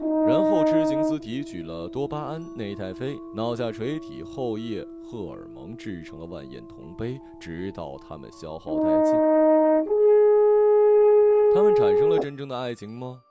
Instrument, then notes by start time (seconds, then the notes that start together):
horn
0.00 D#4
1.18 E4
8.67 D#4
9.86 G#4